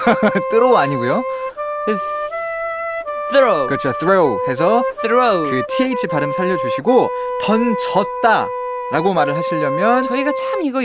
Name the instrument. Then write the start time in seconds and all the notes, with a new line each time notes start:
saxophone
0.00 C5
1.55 D5
2.29 E5
3.04 D5
4.19 B4
4.55 C5
4.96 D5
5.67 C5
5.89 B4
6.06 C5
6.84 B4
9.13 C5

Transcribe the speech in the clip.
throw 아니고요. throw, 그렇죠. throw 해서 throw. 그 th 발음 살려 주시고 던졌다 라고 말을 하시려면 저희가 참 이거